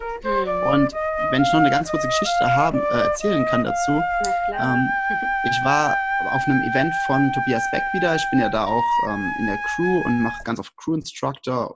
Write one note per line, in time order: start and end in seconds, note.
0.00 0.20 A#4
0.23 0.45 C5
0.45 0.90 D5
0.92 1.37 D#5
1.37 1.83 F5
1.85 2.25 D#5
2.25 2.70 F5
2.72 3.18 D5
3.19 3.64 D#5
3.65 4.52 F5
4.52 8.61 G5
8.65 9.06 A#5
9.06 10.43 G#5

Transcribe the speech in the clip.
Hm. Und wenn ich noch eine ganz kurze Geschichte haben, äh, erzählen kann dazu. Ähm, ich war auf einem Event von Tobias Beck wieder. Ich bin ja da auch ähm, in der Crew und mache ganz oft Crew Instructor.